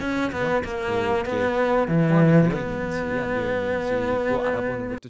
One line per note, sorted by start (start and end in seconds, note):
0.00 0.31 C#4
0.32 0.63 B3
0.64 1.25 A#3
1.25 1.88 B3
1.88 2.50 E3
2.53 4.98 B3